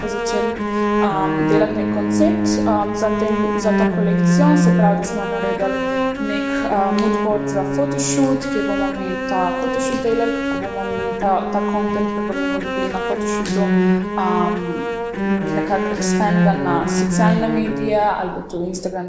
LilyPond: \new Staff \with { instrumentName = "cello" } { \time 4/4 \tempo 4 = 107 ais4 gis4 dis4 gis,4~ | gis,4 gis4. g8 f4~ | f4 ais4 c'4 cis'4 | gis4 cis2 cis'4 |
c'2 cis'4 ais4 | gis2 cis'8 c'8 ais8 gis8 | fis4 gis4 ais4 g8 dis8 | gis8 fis8 f8 cis8 fis8 f8 dis8 cis8 | }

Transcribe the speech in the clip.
pa začeli um, delati nek koncept um, za, tem, za to kolekcijo. Se pravi, da smo naredili nek uh, moodboard za photoshoot, kjer bomo mi ta photoshoot delali, kako bomo mi ta, ta content, ki ga bomo dobili na photoshootu. Um, Nekako ekspandira na socialne medije, ali bo to Instagram